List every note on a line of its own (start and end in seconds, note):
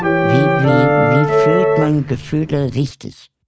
0.00 0.63 E3
0.00 0.63 G4
0.00 0.61 C#5
0.00 0.67 G5
0.61 1.27 D3
0.61 1.89 A4
0.61 1.25 D5
0.61 1.27 F5
1.27 1.91 A3
1.27 1.91 C#5
1.27 1.91 E5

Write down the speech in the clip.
Wie, wie, wie fühlt man Gefühle richtig?